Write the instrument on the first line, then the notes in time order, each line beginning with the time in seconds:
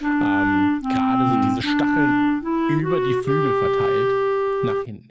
clarinet
0.00 D4
0.80 C4
1.62 D4
2.41 E4
2.81 F#4
3.24 G4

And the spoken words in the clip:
Ähm, Gerade so hm. diese Stacheln über die Flügel verteilt nach hinten